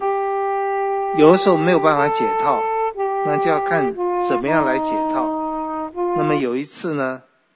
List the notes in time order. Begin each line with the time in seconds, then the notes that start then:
0.00 G4
1.94 A4
2.94 G4
3.93 F4
4.42 D#4
5.92 F4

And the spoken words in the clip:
有的时候没有办法解套，那就要看怎么样来解套。那么有一次呢，